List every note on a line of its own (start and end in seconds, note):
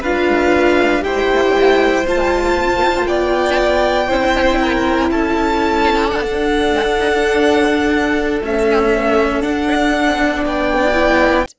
0.00 1.03 D4
0.00 1.00 F4
0.00 1.02 B4
0.00 1.03 F5
1.00 2.05 E4
1.00 2.02 G4
1.00 3.08 C5
1.00 2.05 G5
2.07 4.07 F4
2.07 3.07 F4
2.07 3.06 A5
3.06 4.08 B3
3.06 4.07 D5
3.06 5.10 G5
4.07 5.10 C4
4.07 6.11 E4
4.07 4.58 C5
4.61 5.11 A#4
5.10 6.12 C#4
5.10 10.44 A4
5.10 6.10 A5
6.10 8.41 D4
6.10 8.39 F#5
8.41 9.41 A3
8.41 9.43 C#4
8.41 9.42 E5
9.41 10.93 D4
9.41 10.45 D4
9.41 10.43 F#5
10.44 11.46 B3
10.44 11.46 D5
10.44 11.46 G5
10.93 11.44 E4